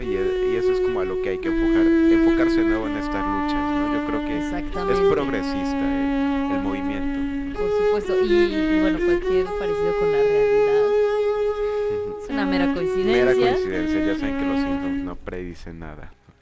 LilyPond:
\new Staff \with { instrumentName = "viola" } { \time 4/4 \tempo 4 = 127 fis'2. e'4~ | e'2 d'2~ | d'2 g'4 cis'4~ | cis'1 |
gis'4 fis'8 f'8 dis'4 f'8 fis'8 | gis'1~ | gis'2 cis'4 fis'4~ | fis'4 dis'4 cis'2 | }